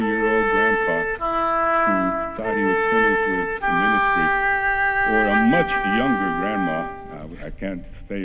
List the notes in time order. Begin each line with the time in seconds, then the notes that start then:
0.00 A4
1.18 E4
2.43 A4
3.61 G4